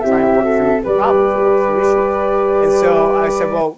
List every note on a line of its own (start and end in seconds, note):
0.00 0.84 C4
0.00 0.39 E4
0.00 0.43 G4
0.00 0.80 E5
0.39 0.79 F#4
0.39 0.83 A4
0.83 3.62 G3
0.83 3.62 G4
0.83 3.62 B4
0.83 3.62 D5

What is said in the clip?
try and work through problems or work through issues. And so I said, well,